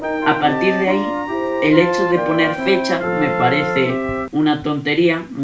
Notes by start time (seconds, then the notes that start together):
0.00 D#4 A#4 G5
0.21 F4
0.42 C4 G4 D#5 A5
0.84 D4 F4 D5 A#5
1.27 E4 G4 C5
1.72 F4 A5
2.13 A#3 D5 G5
2.56 C4 E4 C5
2.99 F3 A4 F5
3.85 C4 G4 E5